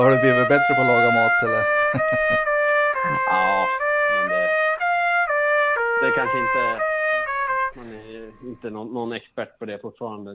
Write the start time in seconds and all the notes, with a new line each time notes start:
0.00 D#5
0.49 F5
1.45 D5
1.96 D#5
2.45 D5
2.94 C5
3.79 D5
4.27 D#5
4.79 F5
5.27 D5
5.76 A#4
6.25 C5
6.78 D#5
7.26 C#5
7.47 C5